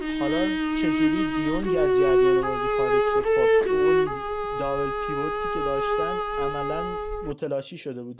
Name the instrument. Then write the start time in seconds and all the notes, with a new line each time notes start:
viola
0.00 D#4
1.64 F#4
2.43 G#4
3.24 A4
3.66 F#4
4.06 G#4